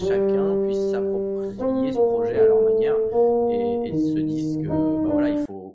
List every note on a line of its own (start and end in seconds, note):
0.00 1.53 G3
1.59 1.94 C4
1.94 2.33 A#3
2.34 3.12 A3
3.12 3.89 A#3
3.89 4.67 D#3
4.69 5.08 D#4
5.08 5.45 D4